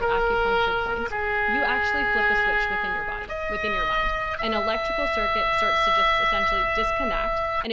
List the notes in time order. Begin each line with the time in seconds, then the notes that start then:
0.00 A#4
1.10 G#4
3.28 D#5
4.37 E5